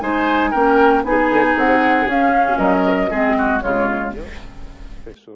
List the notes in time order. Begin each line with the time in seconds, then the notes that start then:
0.00 G#3 D#4 C5 G#5
0.50 A#3 C#4 A#4 G5
1.03 B3 D#4 G#4 G#5
1.56 C4 F#5
2.06 C#4 F5
2.57 F#3 A#4 D#5
3.10 G#3 C4 G#4
3.37 F#4
3.60 C#3 G#3 F4 C#5